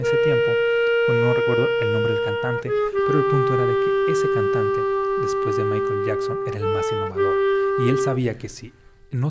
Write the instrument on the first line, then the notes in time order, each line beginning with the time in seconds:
clarinet
0.00 A#4
2.65 G#4
2.92 G4
6.59 A4
7.14 G4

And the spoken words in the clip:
ese tiempo, bueno, no recuerdo el nombre del cantante, pero el punto era de que ese cantante, después de Michael Jackson, era el más innovador. Y él sabía que si no